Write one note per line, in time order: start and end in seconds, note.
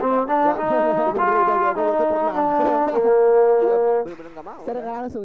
0.00 0.26 C4
0.26 0.56 D4
0.56 1.15 D#4
1.18 1.75 F4
1.75 2.33 D#4
2.33 2.91 D4
2.91 4.07 A#3